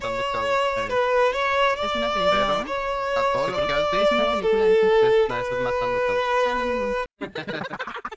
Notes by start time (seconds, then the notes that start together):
0.00 C#5
0.89 B4
1.32 C#5
1.76 D5
2.66 C#5
3.53 D5
4.42 A4
5.29 B4